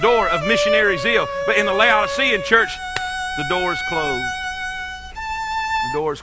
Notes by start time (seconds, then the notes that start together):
0.00 E5
0.41 D5
0.85 C#5
2.55 F#5
5.15 A5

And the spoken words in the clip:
door of missionary zeal. But in the Laodicean church, the door's closed. The door's